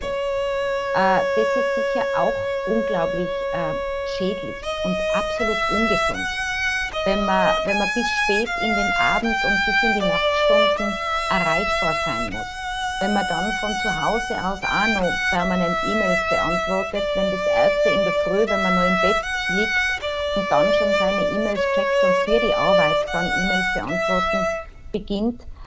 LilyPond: \new Staff \with { instrumentName = "violin" } { \time 4/4 \tempo 4 = 78 cis''1~ | cis''2 dis''4 e''4 | fis''4 dis''4 gis''4 f''4 | g''4 d''4 e''2 |
fis''2. g''8 fis''8 | e''2 d''2 | e''4 fis''4 d''2 | cis''4 d''4 fis''4 e''4 | }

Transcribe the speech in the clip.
wird. Äh, das ist sicher auch unglaublich äh, schädlich und absolut ungesund. Wenn man, wenn man bis spät in den Abend und bis in die Nachtstunden erreichbar sein muss. Wenn man dann von zu Hause aus auch noch permanent E-Mails beantwortet, wenn das erste in der Früh, wenn man noch im Bett liegt, und dann schon seine E-Mails checkt und für die Arbeit dann E-Mails beantworten beginnt,